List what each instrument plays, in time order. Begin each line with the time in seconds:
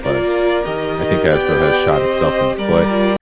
0.00 cello A#3, viola F4, violin A#4 D5
0.64 cello D#3, viola G4, violin D#5
1.28 cello B3, violin D5 G5
1.91 cello C4, violin C5 D#5
2.57 cello G3, violin A#4 D5
2.89 viola F4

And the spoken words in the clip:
But I think Hasbro has shot itself in the foot.